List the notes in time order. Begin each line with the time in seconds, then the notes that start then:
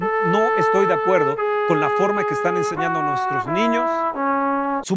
0.00 A4
1.37 G#4
2.76 F#4
3.46 E4
4.14 C#4